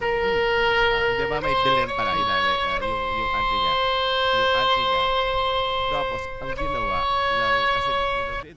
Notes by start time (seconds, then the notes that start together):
0.01 A#4
1.41 C5
1.87 C#5
2.80 C5
6.56 C#5